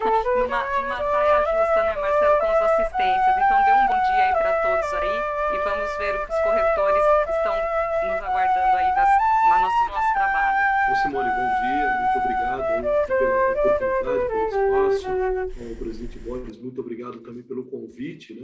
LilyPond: \new Staff \with { instrumentName = "flute" } { \time 4/4 \tempo 4 = 124 a'8 b'8 cis''4 d''4 e''4 | d''4 e''4 fis''4 g''4 | fis''4 e''4 d''2~ | d''4 e''4 d''4 e''4~ |
e''4 fis''4. g''8 a''4 | ais''8 a''8 g''2 fis''4~ | fis''2 e''8 d''8 c''4 | d''8 c''8 b'8 a'8 g'4 fis'4 | }